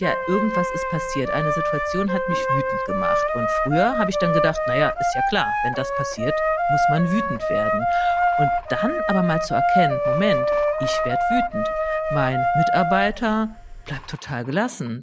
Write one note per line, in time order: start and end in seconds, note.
0.01 1.23 C5
1.23 2.05 D5
2.07 2.87 C5
2.87 3.27 D5
3.27 3.69 D#5
3.69 3.89 F5
3.89 4.09 D#5
4.12 4.53 D5
4.53 4.94 D#5
4.95 5.12 F5
5.12 5.32 G5
5.33 5.74 G#5
5.74 6.15 C#5
6.17 6.57 D#5
6.57 6.97 F5
6.97 7.38 C#5
7.39 7.79 D#5
7.79 8.61 F5
8.65 9.47 D#5
9.48 9.89 F5
9.89 10.71 D5
10.71 11.09 D#5
11.09 11.50 F5
11.50 12.30 D#5
12.30 13.12 F5